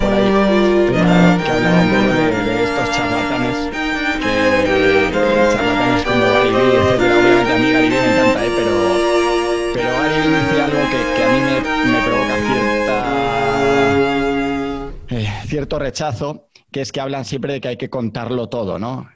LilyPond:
<<
  \new Staff \with { instrumentName = "violin" } { \time 4/4 \tempo 4 = 129 d''2 dis''16 f''8. g''4~ | g''4 f''2. | g''4 gis''4 g''4 f''4~ | f''4 g''4 dis''4 f''4 |
g''4 a''4 ais''2~ | ais''4 g''2 gis''4~ | gis''4 g''4 gis''2 | f''1 | }
  \new Staff \with { instrumentName = "violin" } { \time 4/4 ais'1~ | ais'1~ | ais'4 c''4 g'4 c''4 | ais'4 d''4 c''4 ais'4~ |
ais'4 c''4 d''2~ | d''4 ais'2 c''4~ | c''4 ais'8 cis''4 c''16 ais'16 c''4 | gis'1 | }
  \new Staff \with { instrumentName = "viola" } { \time 4/4 g'4 f'4 d'4 dis'4~ | dis'4 d'2. | dis'1 | d'4 g'2 f'4 |
dis'2 f'2~ | f'4 dis'2.~ | dis'1 | cis'1 | }
  \new Staff \with { instrumentName = "cello" } { \time 4/4 g2 f4 dis8 f8 | g8 dis8 ais2. | dis'8 d'8 c'4 ais4 gis4 | ais4 b4 c'4 d'4 |
dis'4 c'4 ais2~ | ais4 dis'4 cis'4 c'8 ais8 | c'8 cis'8 dis'4 gis2 | cis1 | }
>>